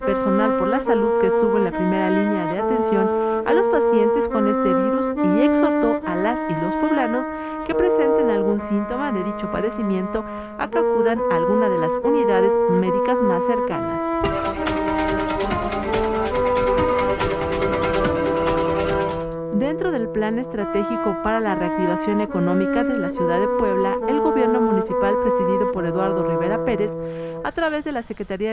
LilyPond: \new Staff \with { instrumentName = "bassoon" } { \time 4/4 \tempo 4 = 70 c'4 ais4 dis'4 a4 | ais4 c'4 d'4 dis'4~ | dis'4 dis4 gis2~ | gis8 ais8 b4 ais4 b4 |
e'4 dis'4 gis8 a8 b4 | e1 | e'4 dis'4 cis'4 b4 | a4 b4 e2 | }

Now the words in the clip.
personal por la salud que estuvo en la primera línea de atención a los pacientes con este virus y exhortó a las y los poblanos que presenten algún síntoma de dicho padecimiento a que acudan a alguna de las unidades médicas más cercanas. Dentro del Plan Estratégico para la Reactivación Económica de la Ciudad de Puebla, el gobierno municipal presidido por Eduardo Rivera Pérez, a través de la Secretaría